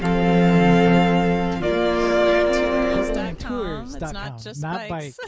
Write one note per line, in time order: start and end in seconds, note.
0.00 1.62 F3
0.00 1.62 C4
0.00 1.58 A4
0.00 1.61 F5
1.58 2.43 A#3
1.58 3.24 A#3
1.58 3.20 F4
1.58 3.23 D5
2.45 3.26 C4